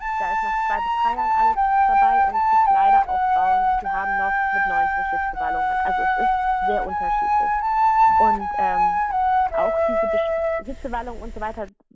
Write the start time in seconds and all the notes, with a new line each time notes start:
0.00 A5
0.76 A#5
1.16 A5
1.55 G5
2.32 A5
2.66 G5
3.05 F#5
3.83 G5
5.33 F#5
6.86 G#5
7.61 A5
8.39 G#5
9.11 F#5
9.50 E5